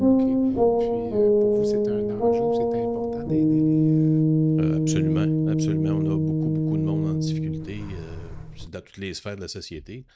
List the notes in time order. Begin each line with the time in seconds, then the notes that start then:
0.00 C4
0.56 A#3
1.11 G#3
2.19 A#3
3.26 D#3